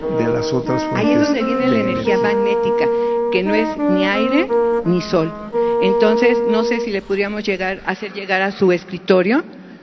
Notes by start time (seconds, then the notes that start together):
0.00 D#3
0.64 D#4
1.01 D4
1.38 C4
2.04 A#3
3.44 D#4
3.77 D4
4.12 C4
4.47 A#3
4.82 G#3
5.51 A#3